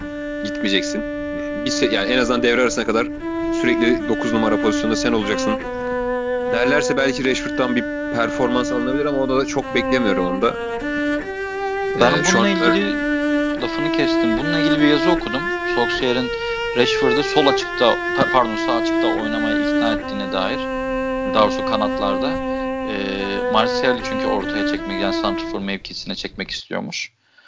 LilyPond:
\new Staff \with { instrumentName = "cello" } { \time 4/4 \tempo 4 = 75 d'1 | e'4 d'4. c'8 b4~ | b4 d'2. | c'4 ais8 d'8 g'4 f'8 e'8 |
d'4 e'4 d'8 e'8 f'4 | ais'4 a'8 g'8 f'4 e'4 | d'4 c'2.~ | c'4 b4 c'8 d'8 e'4 | }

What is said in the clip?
gitmeyeceksin. Bir yani en azından devre arasına kadar sürekli 9 numara pozisyonda sen olacaksın. Derlerse belki Rashford'dan bir performans alınabilir ama onda da çok beklemiyorum onda. Ben ee, bununla ilgili lafını kestim. Bununla ilgili bir yazı okudum. Solskjaer'in Rashford'u sol açıkta pardon sağ açıkta oynamaya ikna ettiğine dair. Daha doğrusu kanatlarda. E, Martial'i çünkü ortaya çekmek yani santrafor mevkisine çekmek istiyormuş.